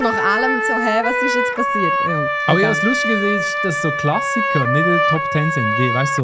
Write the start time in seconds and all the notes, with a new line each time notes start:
0.00 A4
1.03 B4
1.56 C#5
2.07 D5
4.12 C#5
4.64 D5
5.15 C#5